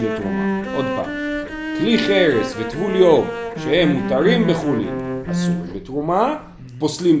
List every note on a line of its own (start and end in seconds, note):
0.00 0.21 A3
0.23 0.64 G3
0.64 1.04 C4
1.04 1.46 D4
1.48 1.90 D#4
1.90 2.31 D4
2.31 2.51 C4
2.51 2.72 A#3
2.74 3.16 A3
3.16 3.55 A#3
3.55 3.76 D#3
3.79 3.95 F3
3.95 4.16 G3
4.20 4.41 F3
4.41 4.62 E3
4.62 4.82 D3
4.82 5.24 C3
5.26 5.68 F3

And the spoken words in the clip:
לתרומה. עוד פעם, כלי חרס וטבול יום שהם מותרים בחולין, אסורים בתרומה, פוסלים